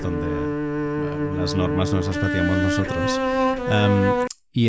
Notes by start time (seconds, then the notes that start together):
0.00 D3
2.12 D4
2.87 C4
3.57 B3